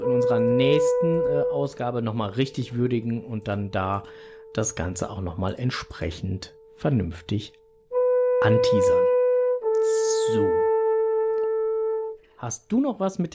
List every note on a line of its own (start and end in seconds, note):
0.00 1.70 B4
1.70 7.91 A4
7.91 9.62 B4
9.62 12.19 A4